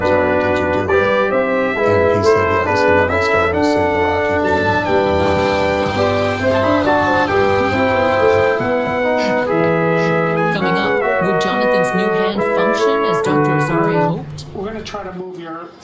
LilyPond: <<
  \new Staff \with { instrumentName = "trumpet" } { \time 4/4 \tempo 4 = 136 b'2 d''4 e''4~ | e''4 c''4 b'4 e''4 | fis''2 a''4 g''4~ | g''2~ g''8. a''16 b''8 a''8~ |
a''8 g''2. fis''8~ | fis''4. e''2 gis''8 | fis''4 e''8 dis''2~ dis''8 | e''8 d''8 cis''4 b'2 | }
  \new Staff \with { instrumentName = "horn" } { \time 4/4 fis'2 b'4 c''4 | b'4 a'4 gis'4 a'4~ | a'2. b'4~ | b'4. d''4 e''4 d''8 |
c''8 b'4 c''2 b'8~ | b'1 | ais'8 b'8 cis''8 ais'8 b'4 a'4 | b'4 a'2 gis'4 | }
  \new Staff \with { instrumentName = "trombone" } { \time 4/4 d'2 g'2 | e'2 d'4 e'4 | d'1~ | d'4. g'4 c''4 fis'8~ |
fis'8 g'4 e'2~ e'8~ | e'8 dis'4 gis'2~ gis'8 | cis'4 fis'2. | e'2 fis'4 e'8 d'8 | }
  \new Staff \with { instrumentName = "tuba" } { \time 4/4 b2 g4 c'4 | gis4 a4 b4 cis'4 | d'2 fis4 g4~ | g4. b4 c'8 d'4~ |
d'8 g4 c'8 b8 a4 b8~ | b4. e2~ e8 | fis8 gis8 ais8 fis8 b4 fis4 | gis4 a4 d4 e4 | }
>>